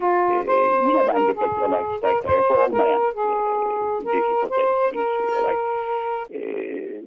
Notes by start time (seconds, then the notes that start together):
0.00 F4
0.46 C5
1.11 A#4
1.33 G#4
2.01 A#4
2.25 C5
2.70 A#4
3.13 G#4
4.03 A#4
4.48 C5
4.93 A#4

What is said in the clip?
e, yine bence pek elarkitar tarafı olmayan e, bir hipotez öne sürüyorlar. E,